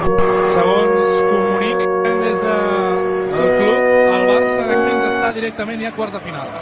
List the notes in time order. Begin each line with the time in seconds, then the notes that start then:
0.00 F#3 A#3 F#4 C#5
3.31 B3 D#5
4.66 A#3 C#4 F#5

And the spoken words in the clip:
Segons comuniquen des de el club, el Barça en menys està directament ja a quart de final.